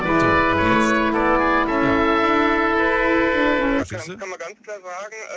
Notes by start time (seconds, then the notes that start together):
0.00 G#3 E4 B4 D5
0.57 A3 C#5
1.12 B3 A4 D5
1.38 G#4
1.66 C#4 A4 E5
2.21 D4
2.75 E4 B4
3.32 D4
3.59 C#4